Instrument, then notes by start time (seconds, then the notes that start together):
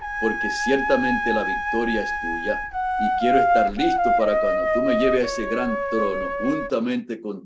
flute
0.00 G#5
2.71 F#5
3.19 F5
3.76 F#5
3.97 F5
4.19 D#5
5.21 C#5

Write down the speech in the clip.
porque ciertamente la victoria es tuya y quiero estar listo para cuando tú me lleves a ese gran trono, juntamente con